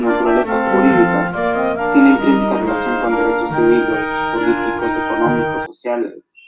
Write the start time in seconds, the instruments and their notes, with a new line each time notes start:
0.00 double bass A#3, saxophone D4, oboe F4, clarinet D5
0.23 oboe G4, clarinet E5
0.44 double bass A3, saxophone C4, oboe A4, clarinet F5
0.67 double bass G3
0.90 double bass F3
1.30 double bass A#3, saxophone A#3, oboe F4, clarinet D5
1.54 saxophone C4, clarinet D#5
1.75 saxophone D4, oboe A#4, clarinet F5
1.98 double bass G#3
2.19 double bass G3, saxophone D#4, clarinet D#5
2.65 double bass G#3, oboe C5, clarinet F5
3.07 double bass A#3, saxophone D4, oboe A#4
3.50 double bass D#3, saxophone D#4, clarinet G5
3.94 double bass D#4
4.36 double bass D4, saxophone F4, clarinet G#5
4.80 double bass D#4, saxophone D#4, clarinet G5
5.25 double bass D#3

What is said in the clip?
naturaleza jurídica, tiene intrínseca relación con derechos civiles, políticos, económicos, sociales,